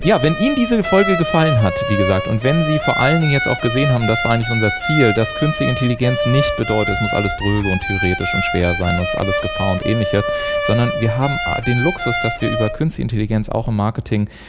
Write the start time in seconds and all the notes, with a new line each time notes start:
0.02 D#5
0.83 E5
1.21 D#5
1.59 C#5
2.41 D#5
2.81 F5
3.20 F#5
3.59 D#5
3.99 F5
4.42 F#5
4.80 F5
5.17 D#5
6.01 D5
6.62 F5
7.40 A#5
7.62 G#5
7.80 G5
8.19 F5
8.62 G5
8.84 F5
8.99 D#5
9.22 D5
9.40 D#5
9.81 D5
11.21 F5
11.63 G5
11.97 F5
12.40 D#5